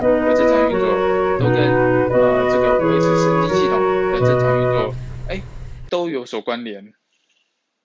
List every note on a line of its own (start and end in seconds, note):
0.00 0.70 B3
0.00 0.35 D#4
0.00 0.68 B4
0.00 0.70 D#5
0.35 0.70 E4
0.68 1.38 F#3
0.68 1.40 F#4
0.68 1.38 A#4
0.68 1.41 C#5
1.38 2.08 B2
1.38 2.10 D#4
1.38 2.08 F#4
1.38 2.09 B4
2.08 2.78 B3
2.08 2.80 F#4
2.08 3.48 B4
2.08 2.79 D#5
2.78 3.48 E3
2.78 3.49 G#4
2.78 4.19 C#5
3.48 4.19 F#3
3.48 4.89 F#4
3.48 4.17 A#4
4.18 4.89 B2
4.18 4.88 B4
4.18 4.89 D#5